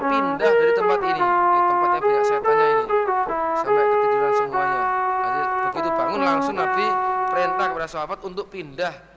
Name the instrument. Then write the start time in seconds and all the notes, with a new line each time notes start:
trombone
0.00 C#4
0.40 A#4
0.80 G#4
1.01 F#4
1.19 F4
2.01 G#4
2.44 A4
2.88 G#4
3.06 F#4
3.28 E4
3.66 G#4
4.52 F#4
5.75 E4
6.14 C#4
6.56 F#4